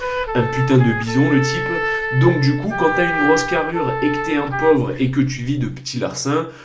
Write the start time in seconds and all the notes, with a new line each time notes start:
0.00 B4
0.27 A4
0.78 G#4
1.06 A4
2.70 G4
3.73 A4
4.51 G4